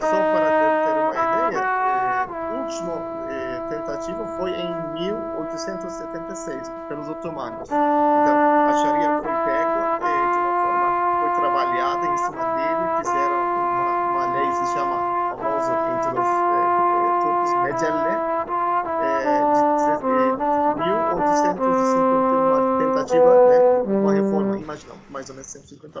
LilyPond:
\new Staff \with { instrumentName = "trombone" } { \time 4/4 \tempo 4 = 78 dis'4. e'8 fis'4 e'4~ | e'1~ | e'2 d'2 | e'4 f'2. |
e'4 f'2. | e'4 f'2 e'4 | f'8 e'8 d'4 c'8 d'8 e'8 d'8 | c'2 b4 g4 | }